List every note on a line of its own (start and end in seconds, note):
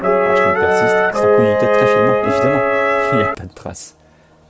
0.00 1.11 F#3
0.00 0.53 G#4
0.00 0.56 C#5
0.00 0.55 E5
0.53 1.09 A4
0.53 1.11 F#5
0.60 1.13 D#5
1.11 2.22 G#3
1.11 3.35 G#4
1.11 2.25 C5
1.11 2.22 D#5
2.22 3.35 C#4
2.22 3.35 C#5
2.22 3.34 E5